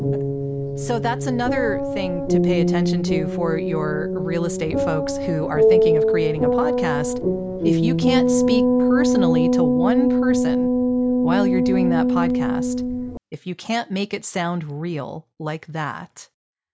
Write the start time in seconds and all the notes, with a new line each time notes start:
0.00 C#3
1.46 C#4
2.27 F3
3.06 F#3
4.72 C#4
5.54 A3
6.39 B3
7.23 F#3
7.60 E3
8.01 B3